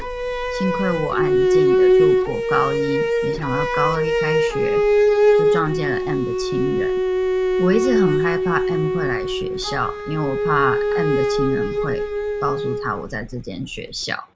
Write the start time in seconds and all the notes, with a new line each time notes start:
0.00 B4
1.12 F#4
2.25 A#4
3.42 B4
3.94 A#4
4.50 G#4
5.66 F#4
9.63 G#4